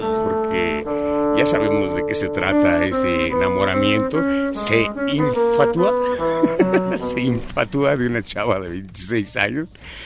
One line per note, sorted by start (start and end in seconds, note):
0.00 0.82 A3
0.84 2.48 D3
2.48 2.89 D4
2.90 3.29 C4
3.29 3.70 B3
3.71 4.11 C4
4.12 4.53 C#4
4.55 4.94 G#3
4.94 5.15 C#4
5.18 5.34 B3
5.34 5.74 A#3
5.76 6.17 B3
6.17 6.58 E3
6.58 6.98 F#3
6.98 7.38 B2